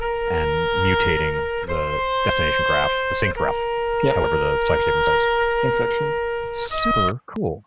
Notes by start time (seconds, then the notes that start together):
0.00 A#4
1.67 C5
3.35 A#4
6.70 D#5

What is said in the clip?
and mutating the destination graph, the sink graph, yeah. however the Cypher statement says. Exactly. Super cool.